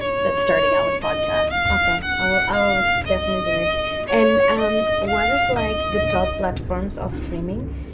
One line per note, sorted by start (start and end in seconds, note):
0.00 1.01 C#5
1.02 1.50 D#5
1.50 2.00 F5
2.01 2.52 F#5
2.53 3.03 F5
3.05 4.06 D#5
4.07 4.57 C#5
4.57 5.07 D#5
5.07 5.55 F5
5.55 6.56 D#5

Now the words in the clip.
that's starting out with podcasts. Okay, I will. I will definitely do it. And um, what are like the top platforms of streaming?